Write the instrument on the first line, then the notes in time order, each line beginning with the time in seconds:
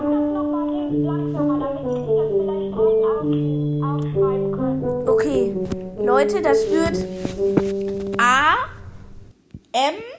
tuba
0.00 D4
0.89 D3
1.36 D4
1.60 C#4
1.83 B3
2.06 A3
2.28 G3
2.76 A3
3.20 D3
4.14 G3
4.57 C4
4.82 B3
5.05 A3
5.32 G3
5.53 F#3
5.97 G#3
6.45 A3
6.66 G3
6.91 F#3
7.37 G3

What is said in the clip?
das nochmal Dings langsamer, damit die sich das vielleicht draußen aufschreiben, können. Okay, Leute, das wird A, M